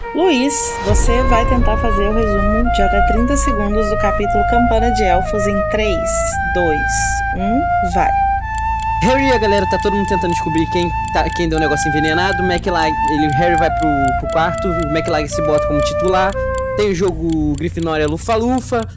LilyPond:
\new Staff \with { instrumentName = "flute" } { \time 4/4 \tempo 4 = 114 ais'2 c''4 cis''4 | dis''4 f''4 cis''4 dis''4 | f''4 fis''4 dis''4 e''4 | g''2 f''4 g''4 |
a''1~ | a''2 g''2 | a''4 g''4 f''4 e''4~ | e''4 d''2 c''4 | }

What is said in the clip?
Luiz, você vai tentar fazer o resumo de até 30 segundos do capítulo Campana de Elfos em 3, 2, 1, vai. Harry a galera tá todo mundo tentando descobrir quem, tá, quem deu o negócio envenenado. O McLag, ele, o Harry vai pro, pro quarto, o McLag se bota como titular. Tem o jogo Grifinória Lufa-Lufa.